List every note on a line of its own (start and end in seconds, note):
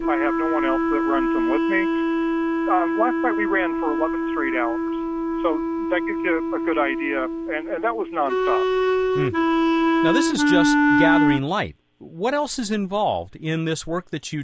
0.00 8.27 E4
8.27 9.31 F#4
9.31 10.34 E4
10.35 11.39 D4